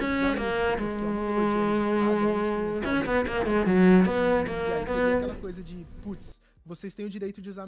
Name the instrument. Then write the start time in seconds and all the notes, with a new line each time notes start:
cello
0.00 C#4
0.37 A#3
0.78 G#3
2.84 C#4
3.05 B3
3.27 A#3
3.45 G#3
3.66 F#3
4.05 B3
4.47 A#3
4.87 B3